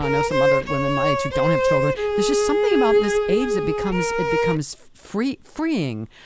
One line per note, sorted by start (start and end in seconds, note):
0.01 0.30 A#4
0.30 0.63 C5
0.66 1.30 C#5
1.30 1.95 C5
1.95 3.91 G#4
3.91 4.56 A#4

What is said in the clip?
I know some other women my age who don't have children. There's just something about this age that becomes it becomes free freeing.